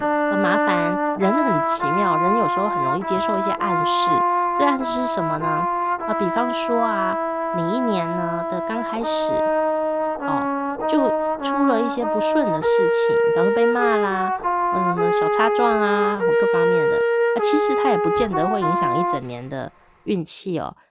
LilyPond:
\new Staff \with { instrumentName = "trombone" } { \time 4/4 \tempo 4 = 100 d'2 e'4 f'4~ | f'4 e'4 f'2 | e'4 f'4 e'2~ | e'2. dis'4~ |
dis'4 cis'4 dis'4 cis'4 | dis'4 ais'2 gis'8 fis'8 | f'4 gis'2 ais'4~ | ais'4 gis'4. fis'8 f'4 | }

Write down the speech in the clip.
呃麻烦。人很奇妙，人有时候很容易接受一些暗示。这个暗示是什么呢？啊、比方说啊，你一年呢的刚开始，哦，就出了一些不顺的事情，比方说被骂啦，或者什么小擦撞啊，或各方面的，啊、其实它也不见得会影响一整年的运气哦。